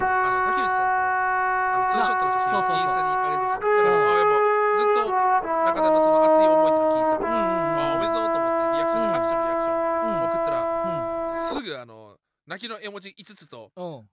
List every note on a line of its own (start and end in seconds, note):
0.00 3.60 F#4
3.61 5.05 G#4
5.06 5.42 F#4
5.42 5.75 E4
5.75 7.20 D#4
7.22 11.55 E4